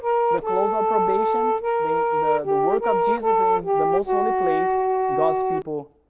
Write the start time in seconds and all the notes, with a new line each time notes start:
0.00 A#4
0.41 A4
1.60 A#4
2.41 G4
2.79 A#4
3.20 A4
3.61 G4
4.01 F#4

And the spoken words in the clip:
the close of probation, the, the, the work of Jesus in the most holy place, God's people